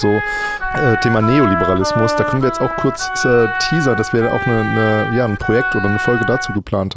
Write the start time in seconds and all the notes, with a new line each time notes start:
0.00 G#4
0.59 F#4
1.20 E4
1.79 D4
2.39 E4
2.98 F#4
4.19 G4
5.39 F#4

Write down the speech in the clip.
so, äh, Thema Neoliberalismus, da können wir jetzt auch kurz äh, teasern, dass wir auch eine, eine ja ein Projekt oder eine Folge dazu geplant